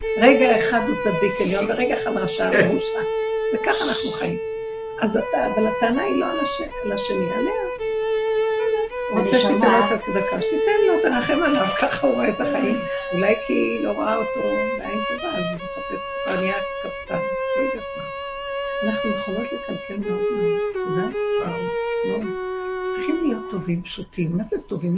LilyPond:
\new Staff \with { instrumentName = "violin" } { \time 4/4 \tempo 4 = 81 a'4 b'4 a'2~ | a'2. b'4 | cis''4 b'4. a'4. | b'4 cis''8 b'8 a'4 d''4 |
cis''2. c''4 | cis''8 dis''8 cis''2 c''4 | cis''2. gis'4 | fis'8 gis'8 ais'4 fis'2 | }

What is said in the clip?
רגע אחד הוא צדיק עליון, ורגע אחד רשע מרושע. וככה אנחנו חיים. אז אתה, אבל הטענה היא לא על, הש, על השני, עליה. בסדר. הוא רוצה שתיתן לו. את הצדקה, שתיתן לו, תרחם עליו, ככה הוא רואה את החיים. אולי כי היא לא רואה אותו בעין טובה, אז הוא מחפש, הוא כבר נהיה קבצן, לא יודעת מה. אנחנו יכולות לקלקל מאוד מאוד, את יודעת? מאוד. צריכים להיות טובים, פשוטים. מה זה טובים?